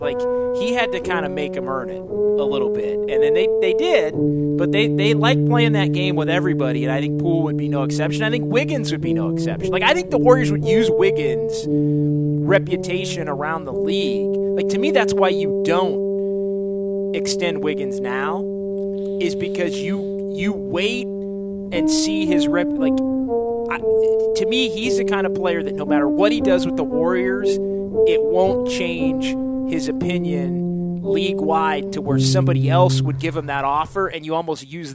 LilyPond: \new Staff \with { instrumentName = "tuba" } { \time 4/4 \tempo 4 = 58 b4 fis4 gis4 a4 | d1~ | d8. e8 fis8 d8 a4 d8.~ | d16 fis4 g2~ g8.~ |
g1~ | g4 dis'8 d'8 c'8 ais8 a4 | g4 d'8 c'8 b8 g8 a8 b8 | c'4 f4 g4 c4 | }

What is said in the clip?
Like he had to kind of make him earn it a little bit, and then they they did. But they, they like playing that game with everybody, and I think Poole would be no exception. I think Wiggins would be no exception. Like I think the Warriors would use Wiggins' reputation around the league. Like to me, that's why you don't extend Wiggins now, is because you you wait and see his rep. Like I, to me, he's the kind of player that no matter what he does with the Warriors, it won't change his opinion league wide to where somebody else would give him that offer, and you almost use